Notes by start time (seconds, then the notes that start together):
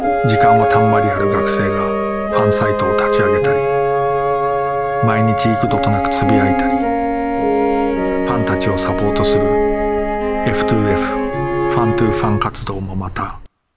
0.00 C#4 G#4 F5
0.60 C#5
1.13 G3 A#4 D#5
2.27 G#3 G#4 C5
3.40 C#3 C#5 F5
5.66 C#4 G#4
6.24 C4
6.80 A#3 A#4
7.39 G#3
7.94 F#3 D#5
9.04 G#3 G#4
10.19 C4
11.04 C#5
11.33 C#3 F4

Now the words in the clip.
時間はたんまりある学生がファンサイトを立ち上げたり、毎日幾度となくつぶやいたり、ファンたちをサポートする F2F ファントゥファン活動もまた